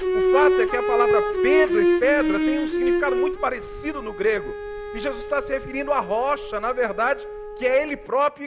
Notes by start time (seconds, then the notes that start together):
0.00 F#4
0.68 G#4
1.33 F#4
1.68 F4
2.01 D#4
2.70 F4
3.03 F#4
3.35 G#4